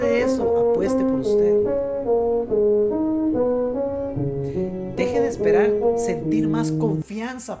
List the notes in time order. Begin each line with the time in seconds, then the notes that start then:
0.00 C#4
0.21 C4
0.39 A#3
0.85 C4
1.23 G#3
1.65 C#4
2.05 A#3
2.49 G#3
2.90 D#4
3.34 B3
3.73 C#4
4.15 C#3
4.54 F#3
4.97 B3
5.12 A#3
5.39 G#3
5.80 A#3
6.21 D#3